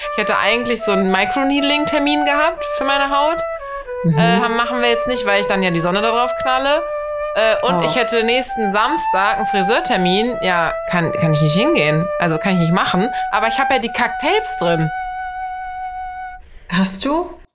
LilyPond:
\new Staff \with { instrumentName = "flute" } { \time 4/4 \tempo 4 = 117 d''4. e''8 fis''4 e''4 | fis''8 e''8 d''4 e''4 cis''8 b'8 | a'4 d''4 b'4 cis''8 d''8 | e''4 d''2 e''4 |
fis''8 g''8 a''4 g''4 fis''4 | e''4. d''2~ d''8 | e''4 fis''4 g''4 fis''4~ | fis''1 | }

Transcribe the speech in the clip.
Ich hätte eigentlich so einen Microneedling-Termin gehabt für meine Haut. Mhm. Äh, machen wir jetzt nicht, weil ich dann ja die Sonne da drauf knalle. Äh, und Oh. ich hätte nächsten Samstag einen Friseurtermin. Ja, kann, kann ich nicht hingehen. Also kann ich nicht machen. Aber ich habe ja die Kacktapes drin. Hast du?